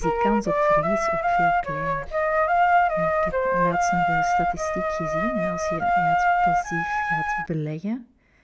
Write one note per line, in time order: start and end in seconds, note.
0.02 0.43 A#4
0.45 0.82 D5
0.82 1.22 E5
1.22 1.63 F5
1.63 2.05 C#5
2.10 2.47 D#5
2.47 2.89 F5
2.89 3.30 D#5
3.32 3.71 C5
3.71 4.54 F5
4.56 5.79 D#5
5.79 6.62 F5
6.63 7.46 G#5